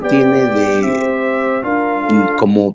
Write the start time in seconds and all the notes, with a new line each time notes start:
0.00 B3 G4 D5 G5
0.81 C4 C5 E5
1.62 D4 F4 A#4 F5
2.01 A4